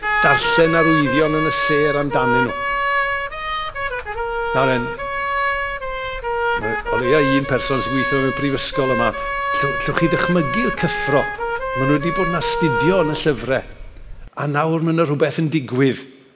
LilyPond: \new Staff \with { instrumentName = "oboe" } { \time 4/4 \tempo 4 = 145 gis'4 ais'8 cis''4 c''8 cis''4~ | cis''4 ais'4 cis''2 | dis''4 cis''8 b'16 gis'16 ais'2 | cis''2 c''4 ais'4 |
gis'8 ais'8 c''4 cis''2~ | cis''4 c''4 cis''2 | c''4 cis''4 gis'4. ais'8 | c''4 cis''4 ais'2 | }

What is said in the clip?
darllen arwyddion yn y ser amdanyn nhw. Nawr en, o leia un person sy'n gweithio mewn prifysgol yma, llwch chi ddychmygu'r cyffro. Maen nhw wedi bod yn astudio yn y llyfrau, a nawr mae yna rhywbeth yn digwydd.